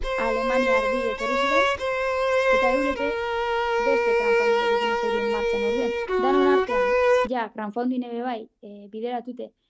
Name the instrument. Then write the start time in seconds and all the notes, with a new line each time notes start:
violin
0.03 C5
1.17 C#5
1.78 C5
2.95 A#4
6.08 F#4
6.67 B4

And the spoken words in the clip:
Alemaniar bi etorri ziren, eta eurepe beste crowdfunding beti bine zeurien martxan orduen. Danon artean, ja, crowdfunding ebe bai, e, bideratute